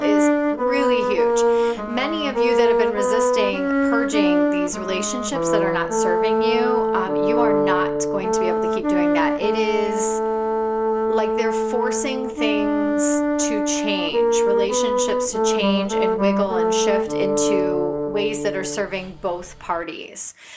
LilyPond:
\new Staff \with { instrumentName = "bassoon" } { \time 4/4 \tempo 4 = 102 d'4 b4 ais4 gis4 | ais4 b4 cis'4 d'4 | gis4 e4 a2 | d2 a4 d'4 |
a1~ | a4 d'2. | ais4 b4 a8 g8 a8 g8 | a4 d2. | }